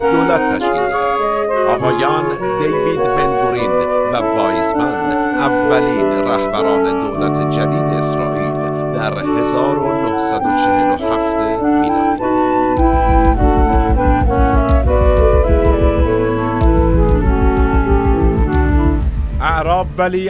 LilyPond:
<<
  \new Staff \with { instrumentName = "flute" } { \time 4/4 \tempo 4 = 101 fis''4 f''4 dis''4 cis''4~ | cis''4 fis''4 d''4 e''4 | fis''2 e''4. d''8~ | d''1~ |
d''8 e''8 fis''8 g''4 e''4 fis''8 | g''8 a''4 g''4 fis''4 g''8 | fis''8 e''8 d''4 e''8 d''8 cis''4 | b'4 a'2. | }
  \new Staff \with { instrumentName = "saxophone" } { \time 4/4 ais'4 gis'8 cis''4 c''8 gis'4 | ais'8 b'8 cis''4 b'4 a'4~ | a'4 b'2 a'4 | fis'2.~ fis'8 a'8~ |
a'4. b'4 a'4.~ | a'8 b'2 a'4 b'8 | cis''4 b'2~ b'8 a'8~ | a'8 gis'8 fis'4 g'4 fis'8 e'8 | }
  \new Staff \with { instrumentName = "clarinet" } { \time 4/4 cis'8 dis'8 f'16 fis'16 gis'4 fis'8 f'4 | fis'2. e'4 | d'2. cis'4 | a2.~ a8 fis'8~ |
fis'8 e'4 d'4 e'4 d'8 | e'8 fis'4 e'4 fis'8 e'8 d'8 | cis'4 fis'4 e'2~ | e'8. d'16 cis'2 d'4 | }
  \new Staff \with { instrumentName = "tuba" } { \time 4/4 ais8 c'8 cis'4 gis4 cis4 | fis8 gis8 ais4 b4 cis'4 | d'8 cis'8 b8 a8 g4 a4 | d2.~ d8 d'8~ |
d'8 cis'4 b4 cis'4 d'8~ | d'8 dis'4 e'4 d'8 cis'8 b8 | ais4 b8 a8 gis4 a4 | e4 fis4. e8 d4 | }
>>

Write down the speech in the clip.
دولت تشکیل دادند. آقایان دیوید بنگورین و وایزمن اولین رهبران دولت جدید اسرائیل در 1947 میلادی بودند. اعراب ولی